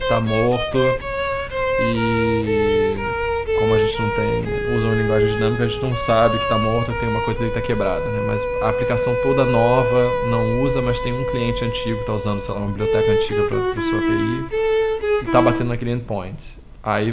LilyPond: \new Staff \with { instrumentName = "violin" } { \time 4/4 \tempo 4 = 122 c''8 cis''8 dis''8 c''8 cis''4 c''4 | ais'4 a'4 ais'4 a'4 | ais'4 gis'2. | cis''2 ais'4 b'4~ |
b'1~ | b'1~ | b'2 a'4 gis'8 fis'8 | e'4. a'4 gis'8 e'4 | }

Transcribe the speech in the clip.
está morto e como a gente não tem, usa uma linguagem dinâmica, a gente não sabe que está morto, que tem uma coisa ali que está quebrada, né? Mas a aplicação toda nova não usa, mas tem um cliente antigo que está usando, sei lá, uma biblioteca antiga para o seu API, está batendo naquele endpoint. Aí